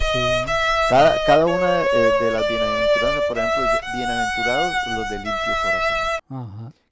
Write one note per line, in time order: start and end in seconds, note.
0.00 0.45 D#5
0.47 0.94 E5
0.95 1.42 D#5
1.47 2.37 C#5
2.37 3.32 D5
3.35 3.82 E5
3.82 5.24 F#5
5.24 6.19 E5